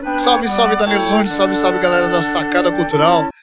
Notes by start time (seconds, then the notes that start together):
0.00 B3 D4 B4 G5
0.22 C#5
0.42 G3 B3 D5 F#5
0.83 A3 E4 C#5 G5
1.23 D3 D4 A4 F#5
2.49 D4
2.71 G5
2.90 C#4 E4 A5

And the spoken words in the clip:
Salve, salve Danilo Nunes, salve, salve galera da Sacada Cultural,